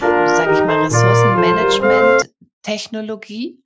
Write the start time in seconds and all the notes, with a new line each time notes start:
0.00 A#3 D4 F4 A#4
0.44 D#3 D#4 G4
0.66 A4 C5
0.90 A#2 F4 A#4 D5
1.33 F3 A4 C5
1.57 G3 A#4
1.79 A3 C4 C5 F5